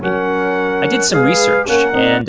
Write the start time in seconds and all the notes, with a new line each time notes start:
0.00 F#3 C#4 A#4 F#5
1.09 G#3 G#4 B4 F5
1.66 A#3 C#4 A#4 F#5
1.93 C4 D#4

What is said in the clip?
me. I did some research, and